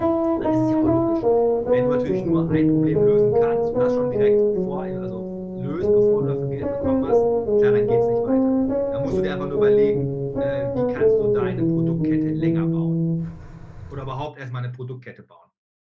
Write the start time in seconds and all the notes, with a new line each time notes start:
0.00 E4
0.44 D#4
0.86 E4
1.22 A#3
1.66 B3
2.06 F#3
2.25 E3
2.49 D#3
2.94 G#3
3.32 A#3
3.74 B3
4.13 G#3
4.54 F#3
5.81 G#3
6.19 C#3
6.62 C#4
6.83 C4
7.08 A#3
7.46 G#3
7.87 A#3
8.26 C4
8.68 C#4
9.11 F#3
9.55 G#3
9.93 C#3
10.35 C#4
10.75 B3
10.98 A3
11.17 G#3
11.38 F#3
11.57 E3
11.98 D#3
12.39 E3